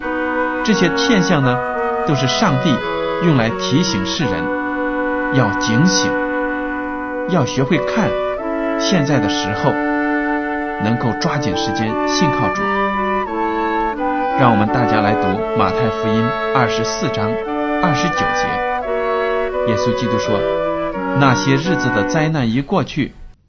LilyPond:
<<
  \new Staff \with { instrumentName = "flute" } { \time 4/4 \tempo 4 = 86 b'4 cis''4 dis''4 e''8 dis''8 | cis''2 b'2~ | b'2. d''4 | e''4 fis''2.~ |
fis''8 g''8 a''4 ais''16 b''8. a''4 | g''4 fis''4 e''2~ | e''4 fis''4 g''8 fis''8 e''4 | d''8 cis''8 d''4 cis''4 b'4 | }
  \new Staff \with { instrumentName = "oboe" } { \time 4/4 fis'2. b'4~ | b'4 ais'4 fis'2~ | fis'2. b'4 | a'1~ |
a'4 d''2 cis''4 | b'4 a'8 b'8 cis''2~ | cis''4 d''2 cis''4 | b'2 ais'4 fis'4 | }
  \new Staff \with { instrumentName = "clarinet" } { \time 4/4 dis'4 cis'4 b2 | gis'4 fis'8 e'8 d'2~ | d'2. fis'4 | e'4 d'2.~ |
d'8 e'8 fis'4 g'8 fis'8 e'4 | d'8 e'8 fis'8 gis'8 a'2~ | a'2 b'4 fis'4~ | fis'4 g'8 e'8 cis'8 d'16 e'16 d'4 | }
  \new Staff \with { instrumentName = "bassoon" } { \time 4/4 b4 ais4 b8 ais8 gis8 fis8 | e4 fis4 b2~ | b1 | cis'4 d'2. |
d4 d'4 g4 a4 | b8 cis'8 d'4 a2~ | a4 d'4 b4 ais4 | b4 e4 fis4 b,4 | }
>>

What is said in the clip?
这些现象呢，都是上帝用来提醒世人要警醒，要学会看现在的时候，能够抓紧时间信靠主。让我们大家来读马太福音二十四章二十九节，耶稣基督说：“那些日子的灾难一过去，